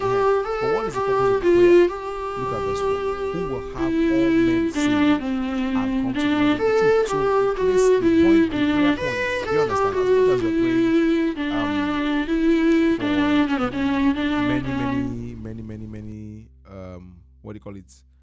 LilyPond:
\new Staff \with { instrumentName = "viola" } { \time 4/4 \tempo 4 = 127 g'4 a'4 g'4 f'4 | g'1 | e'2 d'4 c'4~ | c'4 d'4 a'4 g'4 |
fis'4 e'4 d'4 b'4 | a'8 g'8 fis'4 e'2 | d'2 e'4. d'8~ | d'8 cis'16 b16 cis'4 d'4 cis'4 | }